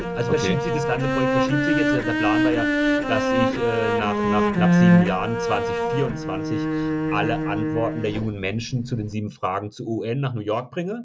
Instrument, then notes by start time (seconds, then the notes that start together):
cello
0.00 A#3
1.00 C4
1.49 D4
2.02 D#4
2.54 D4
3.02 C4
3.55 A#3
4.03 G#3
4.55 F3
5.08 A#3
6.10 D#3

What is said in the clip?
Also okay. verschiebt sich das ganze Projekt, verschiebt sich jetzt. Der Plan war ja, dass ich äh, nach, nach knapp sieben Jahren, 2024, alle Antworten der jungen Menschen zu den sieben Fragen zu UN nach New York bringe.